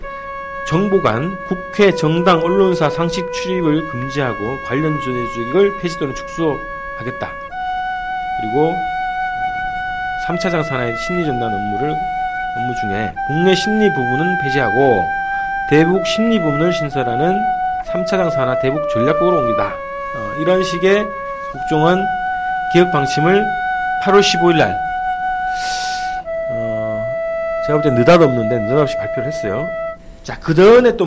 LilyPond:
\new Staff \with { instrumentName = "flute" } { \time 4/4 \tempo 4 = 64 cis''2 b'2 | cis''1 | fis''2. e''4 | fis''2 g''2~ |
g''4 e''4 fis''4 e''4 | d''4 cis''2 fis''4~ | fis''1 | e''1 | }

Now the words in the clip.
정보관, 국회, 정당, 언론사 상식 출입을 금지하고 관련 조직을 폐지 또는 축소하겠다. 그리고 3차 장 산하의 심리전단 업무를 업무 중에 국내 심리 부분은 폐지하고 대북 심리 부문을 신설하는 3차 장 산하 대북 전략국으로 옮기다. 어, 이런 식의 국정원 개혁 방침을 8월 15일 날 어, 제가 볼때 느닷없는데 느닷없이 발표를 했어요. 자, 그 전에 또